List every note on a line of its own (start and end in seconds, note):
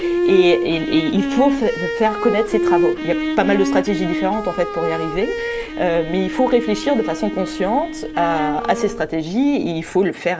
0.00 0.68 F4
0.73 1.14 D#4
1.14 1.59 C#4
1.61 2.03 A#4
2.03 2.48 G#4
2.50 2.95 F4
2.97 3.38 D#4
3.38 3.83 C#4
3.85 4.30 D#4
4.32 5.21 G#4
5.21 5.66 A#4
5.67 8.14 D#4
8.14 8.58 D4
8.58 9.03 A#3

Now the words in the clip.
et, il faut faire connaître ses travaux. Il y a pas mal de stratégies différentes en fait pour y arriver, mais il faut réfléchir de façon consciente à, ces stratégies et il faut le faire